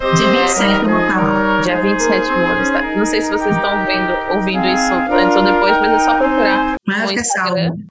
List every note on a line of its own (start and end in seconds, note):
0.00 0.56 C4
0.00 0.57 G4
0.00 0.56 C5
0.00 1.13 D#5
0.56 0.83 G3
0.56 4.53 D#4
0.56 0.84 A#4
0.83 1.11 F3
0.83 1.15 G#4
1.13 1.67 G3
1.13 1.67 A#4
1.13 1.69 C#5
1.67 1.96 G#3
1.67 3.37 G#4
1.67 2.82 C5
1.97 2.26 A#3
2.27 2.55 C4
2.55 2.83 C#4
2.82 5.07 D#4
2.82 4.51 A#4
3.39 4.52 G4
4.52 5.09 C4
4.52 5.09 G#4
4.52 5.65 F5
5.07 5.63 D4
5.07 5.66 F4
5.07 6.22 A#4
5.65 6.21 D#4
5.65 6.77 D#4
5.65 6.20 G5
6.20 6.77 C4
6.20 6.77 C5
6.20 6.76 G#5